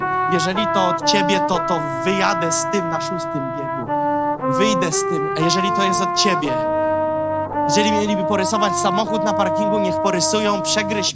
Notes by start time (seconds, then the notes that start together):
0.00 F#4
0.55 E4
1.01 D4
1.54 E4
3.87 D4
4.40 C4
4.91 G4
5.40 F4
6.46 D#4
7.53 D4
8.04 D#4
8.53 F4
9.04 D#4